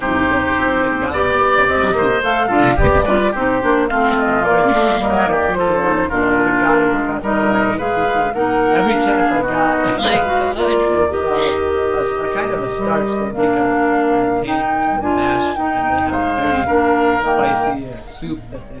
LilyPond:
<<
  \new Staff \with { instrumentName = "flute" } { \time 4/4 \tempo 4 = 108 c''2 d''4 dis''4 | f''4 d''4 c''4 f''8 dis''8 | d''4 dis''8 d''8 c''4 ais'4~ | ais'4 dis''4 f''4 fis''4 |
f''4 dis''4 f''4 d''4 | dis''1 | f''2 g''4 gis''4 | g''4 f''2 g''4 | }
  \new Staff \with { instrumentName = "oboe" } { \time 4/4 g'2 d''4. c''8~ | c''8 a'8 g'8 b'8 g'4 f'4~ | f'4 ais'8 g'8 a'4 f'4~ | f'4 ais'4 b'4 ais'4~ |
ais'8 gis'8 fis'4 b'4 ais'4~ | ais'1~ | ais'1~ | ais'4 c''4 ais'2 | }
  \new Staff \with { instrumentName = "clarinet" } { \time 4/4 dis'2 g'2 | a'8 f'8 g'8 f'8 dis'8 d'8 c'4 | ais2 f'8 dis'8 d'4~ | d'4 dis'4 gis'4 dis'4 |
d'4 dis'4 gis'8 fis'8 f'4 | g'1 | d'2 dis'4 f'4 | dis'4. d'16 c'16 d'4 ais4 | }
  \new Staff \with { instrumentName = "bassoon" } { \time 4/4 c4 c'4 b4 c'8 ais8 | a8 d'8 b8 g8 c'8 ais8 a4 | ais8 a8 g8 dis8 f4 ais,4 | ais8 gis8 g4 gis4 ais4~ |
ais8. b4~ b16 gis4 ais4 | dis2. g4 | ais2 dis'4 d'4 | dis'4 gis4 ais4 dis4 | }
>>